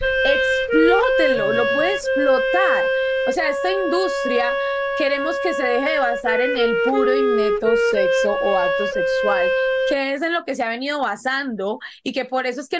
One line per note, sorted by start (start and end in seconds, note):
0.01 0.68 C5
0.69 1.01 A#4
1.01 1.35 C5
1.35 2.02 C#5
2.03 3.37 C5
3.37 6.24 C#5
6.24 6.57 B4
6.57 6.91 A#4
6.92 7.59 G#4
7.61 7.93 A#4
7.93 8.26 C5
8.26 8.93 C#5
8.93 9.94 C5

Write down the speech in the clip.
explótelo, lo mm. puede explotar. O sea, esta industria queremos que se deje de basar en el puro y neto sexo o acto sexual, que es en lo que se ha venido basando y que por eso es que